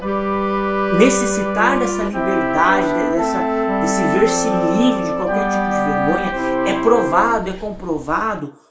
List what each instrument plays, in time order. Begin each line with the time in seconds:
0.00 bassoon G3, clarinet G4, oboe B4, flute D5
1.57 clarinet F4
2.11 bassoon C4, clarinet E4, oboe G4, flute E5
2.62 bassoon B3, clarinet D4
3.14 bassoon A3, clarinet C4, oboe A4
3.66 bassoon G3
4.22 bassoon F3, flute D5
5.26 bassoon G3, clarinet B3, oboe G4
6.31 bassoon C3, clarinet E4, flute C5